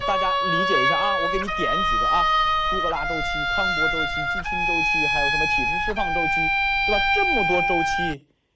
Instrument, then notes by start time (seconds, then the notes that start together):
oboe
0.00 C#5
1.47 D#5
2.94 F5
4.44 G#5
5.96 G5